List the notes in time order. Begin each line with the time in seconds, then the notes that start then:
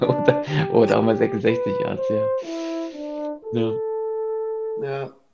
0.01 D4
0.46 G4
1.45 B4
1.95 C5
2.43 E4
2.92 D4
3.43 A4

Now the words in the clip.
oder, oder auch mal 66 Yards, ja. Ja. Ja,